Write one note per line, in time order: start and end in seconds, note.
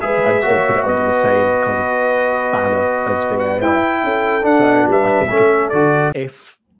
0.00 0.44 G#3
0.00 0.42 G#4
0.00 0.44 B4
0.00 0.85 E5
0.42 0.85 A#3
0.42 3.59 F#4
0.42 0.83 C#5
0.83 3.60 B3
0.83 4.00 B4
0.83 3.39 D#5
3.39 3.60 F#5
3.61 4.03 E4
3.61 4.42 E4
3.61 4.45 G5
4.03 4.44 C#4
4.03 4.87 A4
4.42 5.26 D4
4.42 4.86 D4
4.42 4.87 F#5
4.86 5.29 G3
4.86 5.29 B4
4.86 5.69 E5
5.29 5.72 A3
5.29 5.72 C#4
5.29 6.12 A4
5.69 6.12 D3
5.69 6.12 F#4
5.69 6.11 D5